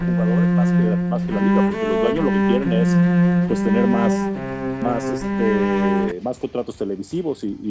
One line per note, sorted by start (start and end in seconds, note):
0.00 1.28 F3
1.31 1.72 G3
1.72 2.15 A3
2.19 2.62 G3
2.64 3.48 F3
3.48 4.35 G3
4.35 5.21 C3
5.21 6.08 G3